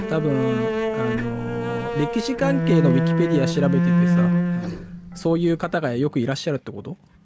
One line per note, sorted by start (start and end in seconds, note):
0.00 1.18 A3
1.20 2.37 A#3
2.40 3.53 E3
3.53 4.71 F3